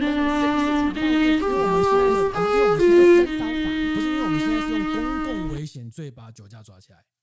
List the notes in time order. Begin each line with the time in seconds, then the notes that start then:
0.00 D4
0.95 D#4
1.40 G4
2.34 G#4
2.79 F4
3.25 D#4